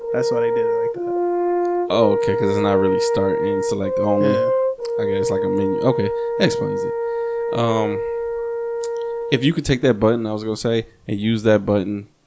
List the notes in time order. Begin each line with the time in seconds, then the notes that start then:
0.00 A#4
0.94 F4
1.89 A#4
3.81 C5
4.78 A#4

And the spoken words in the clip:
That's why they did it like that. Oh, okay, because it's not really start and select only. Yeah. I guess like a menu. Okay, that explains it. Um, if you could take that button, I was gonna say, and use that button